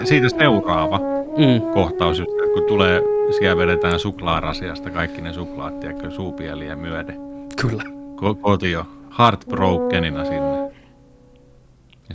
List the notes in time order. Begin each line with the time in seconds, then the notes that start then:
0.00 F#4
0.31 E4
0.62 D#4
0.92 C#4
1.25 D#4
1.57 E4
1.88 F#4
2.21 G#4
4.06 C#4
9.47 B3
10.08 C#4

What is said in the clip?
se, siitä seuraava Mm. kohtaus, just, että kun tulee, siellä vedetään suklaarasiasta kaikki ne suklaat, tiedätkö, suupieliä myöden. Kyllä. Ko- kotio, heartbrokenina sinne. Ja